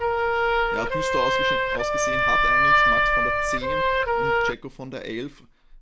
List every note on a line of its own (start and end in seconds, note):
0.00 0.90 A#4
0.90 1.78 C5
1.78 3.60 D5
3.61 4.06 C5
4.06 4.51 A#4